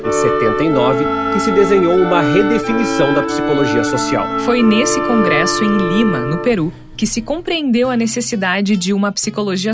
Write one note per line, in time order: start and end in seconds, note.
0.00 0.65 D3
0.00 0.65 F#4
0.00 6.56 A4
0.00 0.66 D5
0.66 1.98 A3
0.66 1.95 C#4
0.66 1.96 E5
1.95 2.60 D4
1.95 2.65 D4
1.95 2.61 F#5
2.62 3.27 C#4
2.62 3.60 E4
2.62 3.27 G5
3.27 3.91 D4
3.27 3.92 F#5
3.60 4.23 D4
3.91 4.56 A3
3.91 4.57 E5
4.23 4.55 C#4
4.56 6.52 D3
4.56 6.51 F4
4.56 6.53 D5